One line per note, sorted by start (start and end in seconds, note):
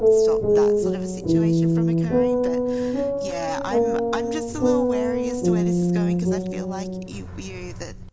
0.00 0.42 A3
0.42 0.81 G#3
0.81 1.23 F#3
1.25 2.08 E3
2.10 2.93 B3
2.93 3.71 C#4
3.71 4.55 A#3
4.61 5.42 B3
5.42 6.24 F3
6.24 7.08 F#3